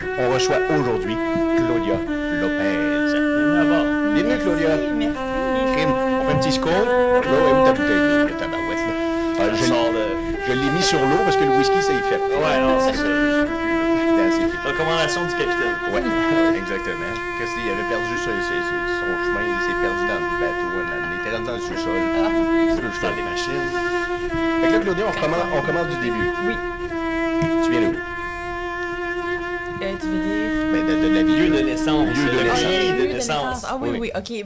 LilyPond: \new Staff \with { instrumentName = "cello" } { \time 4/4 \tempo 4 = 58 fis'4 e'4 d'2~ | d'4 c'4. b8 c'8 d'8 | e'2 g'2 | c'8 d'8 e'4 f'4. e'8 |
f'1~ | f'4 e'4 f'4. e'8 | f'2 e'4 f'4~ | f'4 dis'2 f'8 fis'8 | }